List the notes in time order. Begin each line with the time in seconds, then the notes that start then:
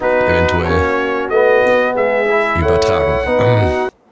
0.00 B3 D#4 F#4 B4
0.63 A#3 C#4 C#5
1.29 A3 B3 D#5
1.65 B3
1.94 G#3 G#4 E5
2.28 E4
2.61 A3 C#5 F#5
3.26 B3 D#4 B4
3.58 F#4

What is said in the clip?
eventuell übertragen. Ähm,